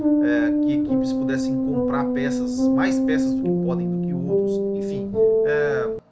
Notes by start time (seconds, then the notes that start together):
0.00 D4
0.88 C4
1.71 B3
2.57 C4
3.42 F3
4.27 G3
5.13 A3